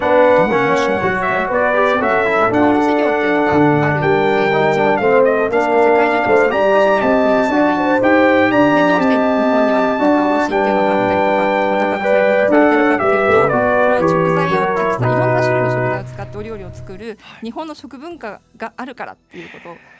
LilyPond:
<<
  \new Staff \with { instrumentName = "trumpet" } { \time 4/4 \tempo 4 = 120 fis''2~ fis''8 e''8 d''4 | e''4 fis''2. | g''2 f''8 dis''8 f''4~ | f''4 ais''4 a''2 |
g''4 ais''4 a''2~ | a''4 g''2.~ | g''4 fis''4 e''4 d''4 | cis''2 b'2 | }
  \new Staff \with { instrumentName = "horn" } { \time 4/4 b'4 cis''2 b'4 | a'1 | ais'2 c''8. a'16 ais'4~ | ais'8 c''8 d''4 dis''4 d''8 c''8~ |
c''4 d''4 dis''2 | d''4 b'2. | d''4. cis''8 b'2~ | b'4 ais'4 fis'2 | }
  \new Staff \with { instrumentName = "trombone" } { \time 4/4 d'4 cis'4 fis'4. g'8 | fis'8 e'8 d'2.~ | d'4 dis'8 d'8 c'4 d'4~ | d'4 g'2 fis'4 |
g'1 | fis'4 d'2. | b'4 a'4 g'4 fis'4 | g'4 fis'8 e'8 dis'2 | }
  \new Staff \with { instrumentName = "tuba" } { \time 4/4 b4 ais4 fis4 b4 | cis'4 d'2 d4 | g2 a4 ais4~ | ais8 a8 g4 c'4 d'4 |
dis'4 d'4 c'2 | d'4 g2.~ | g4 d'4 g8 a8 b4 | e4 fis4 b,2 | }
>>